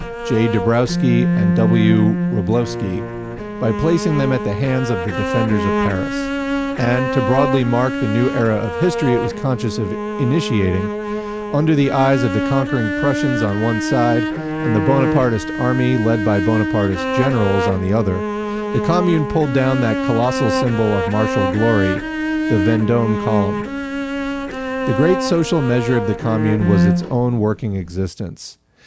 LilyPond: \new Staff \with { instrumentName = "cello" } { \time 4/4 \tempo 4 = 71 ais4 f2 ais,4 | gis4. ais8 c'8 gis8 cis'4 | c'4 cis'4 ais4 gis4~ | gis2 cis'4 d'4 |
dis'4 dis4 dis'2 | c'8 ais8 gis2 cis'4 | c'8 ais8 c'8 d'8 dis'4 gis4 | cis'4 c'4 ais4 dis8 f8 | }